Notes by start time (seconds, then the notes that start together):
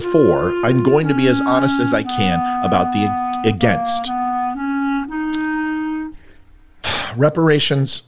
0.00 F4
1.01 C#4
2.03 B3
3.58 A#3
4.05 B3
4.54 C#4
5.08 D#4